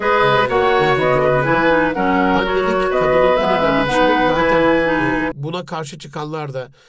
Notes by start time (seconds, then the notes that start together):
0.00 G#3 G#4 B4 D#5
0.48 A#3 F#4 C#5 F#5
0.97 B3 D#5
1.23 B4
1.43 E3 E4 G#5
1.69 D#4
1.93 F#3 C#4 A#4 F#5
2.43 F#4 C#5
2.90 B3 B4 D#5
3.36 G#3 B3 E5
3.61 C#4
3.86 B3 D#4 F#5
4.33 E3 E4 G#5
4.84 D#4